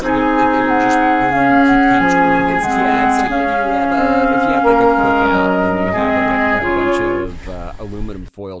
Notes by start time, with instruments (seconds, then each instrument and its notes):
0.00 bassoon C4, clarinet D#4, oboe G#4, flute G#5
0.67 flute F#5
1.30 clarinet C#4, bassoon C#4, flute F5
1.66 flute F#5
1.99 bassoon F3, flute G#5
2.61 bassoon G#3, clarinet C4, flute F#5
3.28 bassoon C#4, clarinet C#4, flute F5
3.96 bassoon C4
4.62 bassoon A#3, oboe A#4
4.96 bassoon G#3
5.30 bassoon F#3, flute D#5
5.92 bassoon G#3, clarinet C4, oboe G#4
6.60 bassoon C#3, clarinet F4, flute C#5